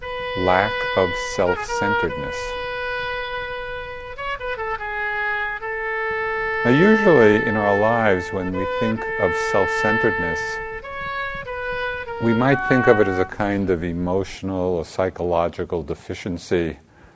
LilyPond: \new Staff \with { instrumentName = "oboe" } { \time 4/4 \tempo 4 = 144 b'2.~ b'8 ais'16 gis'16 | ais'4 b'2.~ | b'2 cis''8 b'8 a'8 gis'8~ | gis'4. a'2~ a'8~ |
a'1~ | a'8 b'4 a'2~ a'8~ | a'2 cis''4. b'8~ | b'4 ais'4 fis'2 | }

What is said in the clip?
lack of self centeredness. Now, usually in our lives, when we think of self centeredness, we might think of it as a kind of emotional or psychological deficiency,